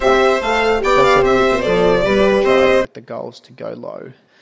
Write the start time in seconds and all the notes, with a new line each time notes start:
0.00 C4 G4 C5 E5
0.41 A3 A4 F5
0.78 B3 G4 D5 G5
1.03 F5
1.21 C4 C5 E5
1.61 F3 A4 D5
2.02 G3 G4 B4
2.43 C4 C5 D#5